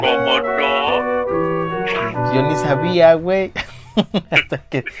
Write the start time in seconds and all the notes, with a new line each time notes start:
0.00 A#3 C#4 C#5 F#5
0.42 F#4 E5
0.85 B3 B4 D5
1.26 E3 G4 C#5
1.69 F#3 F#4 A#4
1.94 E4
2.13 B2 D4 F#4 B4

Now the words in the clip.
¿Cómo no? Yo ni sabía, güey. Hasta que